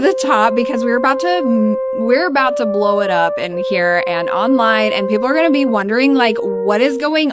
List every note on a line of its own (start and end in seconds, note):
0.00 2.35 C5
2.36 3.51 D5
3.51 5.86 C5
5.89 7.06 A#4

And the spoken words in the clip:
the top because we're about to, we're about to blow it up in here and online and people are going to be wondering like what is going